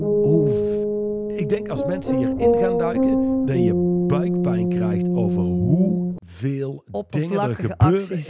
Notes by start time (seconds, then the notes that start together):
0.00 G#3
1.75 C#4
2.06 C4
2.40 A#3
2.94 C4
3.52 F3